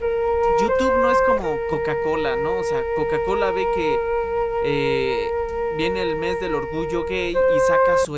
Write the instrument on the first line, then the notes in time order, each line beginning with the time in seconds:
flute
0.00 A#4
0.68 C5
1.42 A#4
7.33 C5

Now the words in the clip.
YouTube no es como Coca-Cola, ¿no? O sea, Coca-Cola ve que eh, viene el mes del orgullo gay y saca su